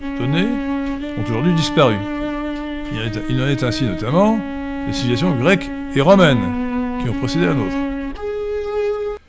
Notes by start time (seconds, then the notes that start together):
0.00 C#4
1.00 D4
3.04 D#4
4.07 C#4
6.08 B3
7.10 C#4
8.16 G#4